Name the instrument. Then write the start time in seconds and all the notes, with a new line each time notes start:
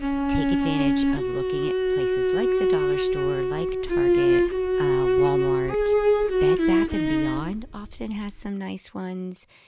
viola
0.00 C#4
1.17 F#4
3.89 F4
4.50 F#4
5.68 G#4
6.29 F#4
6.58 E4
6.89 D#4